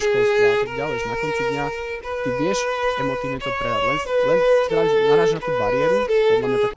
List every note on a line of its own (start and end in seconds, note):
0.00 0.66 G#4
0.66 2.00 A#4
2.03 3.38 B4
3.40 4.06 C#5
4.06 4.69 B4
4.69 5.36 A4
5.41 6.08 B4
6.08 6.41 A4
6.41 6.74 G#4